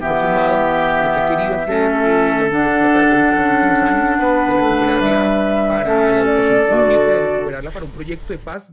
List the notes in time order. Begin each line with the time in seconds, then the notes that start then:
0.00 E3 B3 G4 E5
1.67 A3 C#4 A4
2.49 D4 F#5
3.35 C#4
4.18 B3 B4
4.59 A3
4.99 G3 E5
5.83 A3 C#4 A4
6.24 D5
6.66 D3 F#4